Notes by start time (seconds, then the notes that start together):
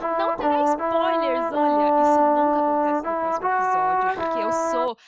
0.00 E4
0.41 D4
0.78 E4
1.53 D4
3.03 E4
3.42 F#4
4.17 E4